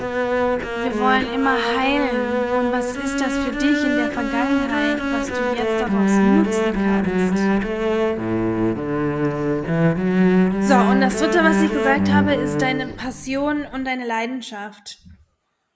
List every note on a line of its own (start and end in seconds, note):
0.00 0.58 B3
0.62 0.91 A#3
0.91 1.20 G#3
1.23 1.81 A#3
1.81 2.95 B3
2.95 3.53 C#4
3.53 4.11 D4
4.14 4.69 C#4
4.69 4.98 D4
4.98 5.27 C#4
5.29 5.57 B3
5.57 5.86 A3
5.88 6.45 G3
6.45 6.74 A3
6.75 7.04 G3
7.05 7.32 F#3
7.32 7.62 G3
7.63 8.17 A3
8.17 8.75 A2
8.75 9.63 D3
9.67 9.96 E3
9.96 10.51 F#3
10.51 11.09 G3
11.12 11.40 A3
11.40 11.69 G3
11.69 11.97 A3
11.97 12.26 G2
12.30 12.88 D3